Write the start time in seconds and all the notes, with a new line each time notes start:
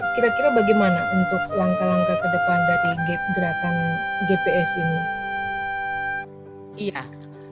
0.00 F5
1.48 D#5
2.21 F5
2.96 G5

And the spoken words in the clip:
kira-kira bagaimana untuk langkah-langkah ke depan dari gerakan GPS ini? Iya,